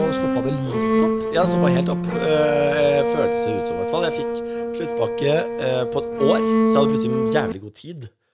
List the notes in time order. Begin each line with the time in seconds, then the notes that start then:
0.00 C4
0.73 A3
1.41 F3
2.11 A#3
6.19 A3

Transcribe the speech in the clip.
stoppa det litt opp. Ja, det stoppa helt opp. Uh, føltes det ut som, i hvert fall. Jeg fikk sluttpakke uh, på et år, så jeg hadde plutselig jævlig god tid.